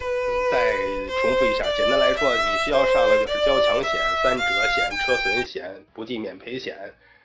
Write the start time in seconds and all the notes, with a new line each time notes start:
0.00 B4
1.07 C5
1.63 D5
2.16 E5
2.71 C5
3.26 D5
3.83 E5
4.37 F5
4.90 G5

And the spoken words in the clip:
嗯，再重复一下，简单来说，你需要上的就是交强险、三者险、车损险、不计免赔险，